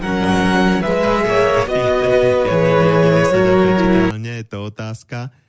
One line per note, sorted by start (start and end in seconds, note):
0.00 0.83 F#3
0.00 0.83 C#4
0.00 0.81 A#4
0.00 0.82 F#5
0.81 1.26 G#3
0.81 1.65 G#4
0.81 1.22 B4
0.81 1.64 E5
1.26 1.66 A#3
1.26 1.68 C#5
1.66 2.48 B3
1.66 2.48 F#4
1.66 2.46 D#5
1.66 2.09 D#5
2.09 3.32 B4
2.46 3.29 E3
2.46 3.31 G#4
2.46 4.10 C#5
3.29 4.11 F#3
3.29 3.72 F#4
3.29 4.11 A#4
3.77 4.11 E4